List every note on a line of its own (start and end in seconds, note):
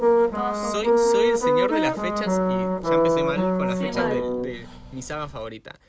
0.00 0.28 A#3
0.32 0.83 G#3
0.83 1.39 A#3
1.40 1.68 B3
1.69 1.96 D#4
1.96 2.24 G#3
2.25 2.81 F#3
2.82 3.34 E3
3.34 3.90 F#3
3.92 4.48 B2